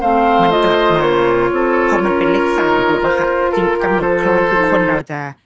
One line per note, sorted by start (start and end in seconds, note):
0.00 1.00 A3
0.00 0.50 C4
0.00 1.50 C5
0.00 0.51 F5
0.50 4.50 F4
0.50 1.00 D#5
1.00 1.50 A#3
1.00 3.00 C#5
1.51 2.01 C4
1.51 2.02 A4
2.02 2.53 C#4
2.02 3.51 A#4
2.54 3.02 D#4
3.02 4.00 F4
3.02 3.51 C5
3.51 3.76 A4
3.51 4.01 A#4
3.79 4.01 G4
4.00 5.00 F3
4.00 5.01 A4
4.00 5.01 C5
4.52 5.01 D#4